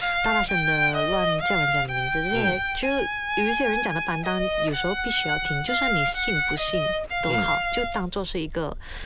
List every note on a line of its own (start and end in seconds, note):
0.00 0.47 F5
0.47 0.93 G5
0.93 1.40 D#5
1.40 1.87 F5
1.88 2.82 G5
2.82 4.23 G#5
4.23 4.70 D#5
4.72 5.67 F#5
5.67 6.14 F5
6.14 6.57 F#5
6.57 7.04 D#5
7.10 8.04 F5